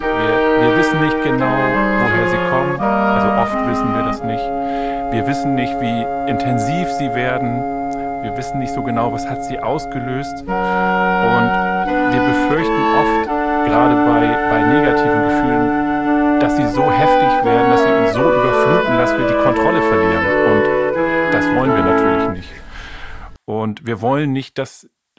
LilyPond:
<<
  \new Staff \with { instrumentName = "flute" } { \time 4/4 \tempo 4 = 86 ais'2 c''4 cis''4 | dis''2 f''2~ | f''1~ | f''2. fis''4~ |
fis''2 a''4 fis''4~ | fis''1 | g''4 fis''8 e''8 d''4 e''8 d''8 | cis''4 b'2 a'4 | }
  \new Staff \with { instrumentName = "oboe" } { \time 4/4 g'2 gis'2 | ais'4 gis'2.~ | gis'1~ | gis'2. ais'4~ |
ais'4 b'4 cis''4 a'4~ | a'1 | b'4 cis''4 b'2 | a'2 gis'4 e'4 | }
  \new Staff \with { instrumentName = "clarinet" } { \time 4/4 dis'2. f'4 | ais4 c'4 cis'2~ | cis'1~ | cis'1~ |
cis'4 d'4 e'4 d'4~ | d'1~ | d'4 cis'4 fis'4 e'4~ | e'4 fis'4 e'8 d'8 cis'4 | }
  \new Staff \with { instrumentName = "bassoon" } { \time 4/4 dis2 gis8 g8 f4 | g4 gis4 cis2~ | cis1~ | cis2. fis4~ |
fis4 b4 a4 d'4~ | d'4 d2 d'4 | b4 ais4 b8 a8 gis4 | a4 d4 e4 a,4 | }
>>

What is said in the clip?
Wir, wir wissen nicht genau, woher sie kommen. Also oft wissen wir das nicht. Wir wissen nicht, wie intensiv sie werden. Wir wissen nicht so genau, was hat sie ausgelöst. Und wir befürchten oft, gerade bei, bei negativen Gefühlen, dass sie so heftig werden, dass sie uns so überfluten, dass wir die Kontrolle verlieren. Und das wollen wir natürlich nicht. Und wir wollen nicht, dass